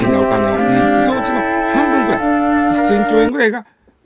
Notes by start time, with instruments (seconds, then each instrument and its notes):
0.00 cello C4, tuba C4, trumpet G4, flute E5
0.56 cello D4, flute F5
1.10 tuba C#4, cello E4, trumpet A4, flute G5
2.19 tuba D4, cello D4, flute F5
2.76 trumpet A#4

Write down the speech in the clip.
みんなお金を、ん。でそのうちの半分ぐらい。1,000兆円ぐらいが